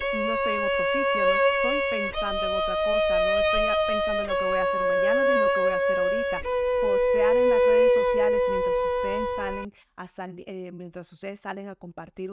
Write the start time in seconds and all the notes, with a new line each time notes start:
0.00 C#5
2.13 D#5
4.28 C#5
6.43 B4